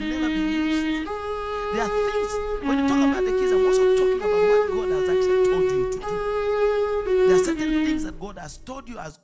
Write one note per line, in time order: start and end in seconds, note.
0.00 1.04 D#4
1.05 2.62 G#4
2.62 3.14 C#4
3.14 4.19 F#4
4.20 4.68 G#4
4.68 5.98 F#4
6.02 7.06 G#4
7.06 7.45 F#4
7.45 7.56 E4
7.56 8.08 D#4